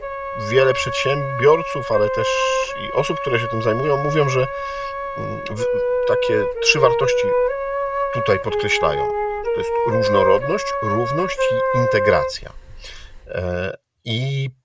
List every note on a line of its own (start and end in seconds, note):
0.00 1.93 C#5
1.93 2.65 C5
2.66 5.56 C#5
5.57 6.54 B4
6.55 7.01 A#4
7.01 7.48 B4
7.48 8.45 C#5
8.47 9.44 G#4
9.44 9.91 A#4
9.91 10.39 C5
10.39 11.36 C#5
11.37 12.33 C5